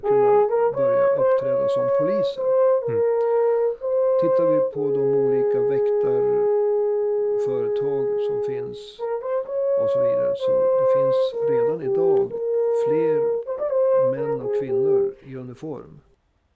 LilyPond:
\new Staff \with { instrumentName = "horn" } { \time 4/4 \tempo 4 = 127 gis'4 ais'8 cis''4 c''8 cis''4~ | cis''4 c''4 ais'2 | c''2 gis'2~ | gis'1~ |
gis'2. ais'8 c''8 | cis''2 c''2 | ais'4 g'4 ais'2~ | ais'8 c''16 d''16 c''4 ais'8 gis'8 g'4 | }